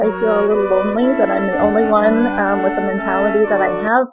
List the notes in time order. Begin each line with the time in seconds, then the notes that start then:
0.00 F#3 F#4 A#4 C#5
0.48 B3 B4 D5
0.96 C#4 E4 A4 E5
1.48 D4 F#5
1.72 C#4
1.93 G3 D4 B4 E5
2.20 F#5
2.31 G5
2.44 A3 A4 F#5
2.93 C#4 E5
3.42 D3 F#4 D5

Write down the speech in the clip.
I feel a little lonely that I'm the only one um, with the mentality that I have,